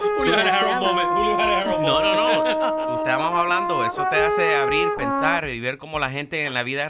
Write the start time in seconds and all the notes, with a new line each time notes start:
0.00 G#4
0.42 F#4
0.83 F4
1.64 D#4
3.31 F4
3.97 F#4
4.14 G#4
4.99 C#4